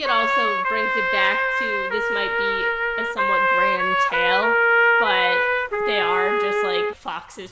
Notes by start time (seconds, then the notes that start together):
0.04 C#5
0.64 C5
1.90 A#4
3.17 C5
3.77 C#5
4.12 B4
4.42 A#4
5.04 B4
5.71 G#4